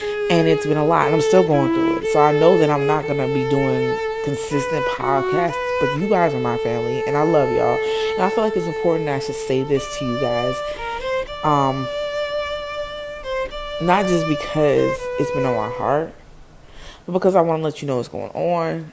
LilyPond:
\new Staff \with { instrumentName = "violin" } { \time 4/4 \tempo 4 = 120 gis'2 a'4 e'4 | a'4. gis'8 a'2~ | a'4 b'4 fis'4 b'4 | a'1~ |
a'2.~ a'8 d''8~ | d''4. ais'8 c''8 d''4.~ | d''2~ d''8 c''8 d''4~ | d''4. c''8 b'2 | }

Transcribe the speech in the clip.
and it's been a lot and i'm still going through it. So i know that i'm not going to be doing consistent podcasts but you guys are my family and i love y'all. And i feel like it's important that i should say this to you guys um not just because it's been on my heart but because i want to let you know what's going on.